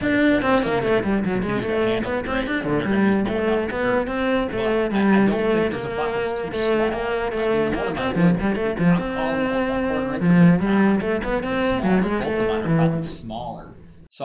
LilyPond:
\new Staff \with { instrumentName = "cello" } { \time 4/4 \tempo 4 = 147 d'4 c'8 ais8 a8 g8 fis8 gis8 | a4 b8 c'8 d'8 d8 g4 | a4 b4 c'4 a4 | g4 a4 ais2 |
a4 ais4 a4 ais8 c'8 | f8 g8 a8 f8 c'2~ | c'4 f4 g4 a8 b8 | c'4 fis8 gis8 a4 e4 | }